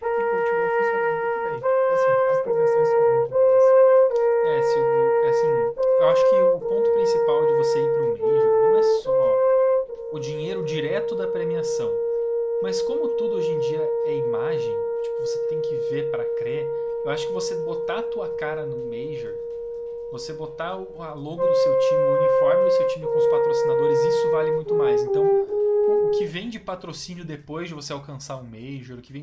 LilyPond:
\new Staff \with { instrumentName = "horn" } { \time 4/4 \tempo 4 = 73 ais'2 c''4 ais'4 | c''4 ais'2 c''4 | ais'2 a'4 c''4 | ais'1~ |
ais'1~ | ais'1~ | ais'2 c''2 | ais'2 gis'8 g'8 gis'4 | }